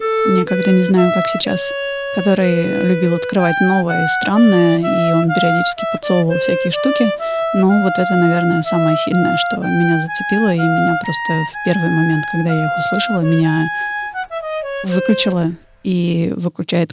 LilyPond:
\new Staff \with { instrumentName = "clarinet" } { \time 4/4 \tempo 4 = 125 a'4 b'4 e''4 cis''4~ | cis''4 b'2 g''4 | fis''4 d''4 e''4 f''4 | e''8 d''8 c''4 d''4 e''4 |
f''2 e''4 f''4 | g''4 gis''4 f''4 ais''4 | gis''2 f''4. cis''8 | gis''4. fis''16 e''16 dis''8 cis''8 c''4 | }